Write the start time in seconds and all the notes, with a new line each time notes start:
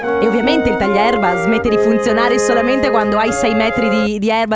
0.00 A#3 C#4 A#4 F#5
0.43 C4 D#4
0.82 C#4 F4 G#4 F5
1.22 G4 A#4
1.64 G#3 G#4 C5 D#5
3.24 C#4 C#5 F5
3.69 C5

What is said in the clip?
E ovviamente il tagliaerba smette di funzionare solamente quando hai 6 metri di, di erba